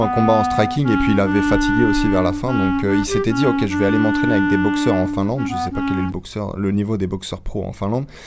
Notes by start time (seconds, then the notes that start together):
0.00 B3
0.81 C#4
1.22 D4
2.44 C#4
2.85 D4
3.07 G4
3.26 C#4
3.67 D4
5.33 C#4
5.48 B3
5.70 C#4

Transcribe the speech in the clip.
un combat en striking. Et puis, il avait fatigué aussi vers la fin. Donc, euh, il s'était dit, ok, je vais aller m'entraîner avec des boxeurs en Finlande. Je sais pas quel est le boxeur, le niveau des boxeurs pro en Finlande.